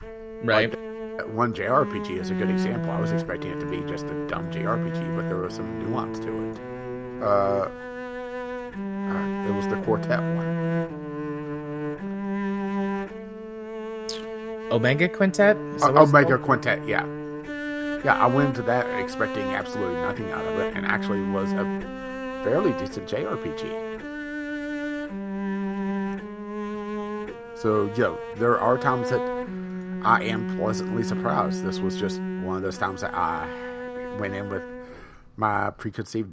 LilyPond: \new Staff \with { instrumentName = "cello" } { \time 4/4 \tempo 4 = 55 a4. gis8 fis8 e8 d4 | e4 a,4 b,4 b4 | g4 e4 d4 g4 | a2 d2 |
d'8 c'8 b8 c'8 b8 a8 g4 | c'4 a4 d'4 g4 | gis4 ais4 b4 fis4~ | fis2 b2 | }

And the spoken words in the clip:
Right. Like, one JRPG is a good example. I was expecting it to be just a dumb JRPG, but there was some nuance to it. Uh, uh it was the quartet one. Omega Quintet? Omega Quintet, yeah. Yeah, I went into that expecting absolutely nothing out of it, and actually was a fairly decent JRPG. So, yeah, there are times that I am pleasantly surprised. This was just one of those times that I went in with my preconceived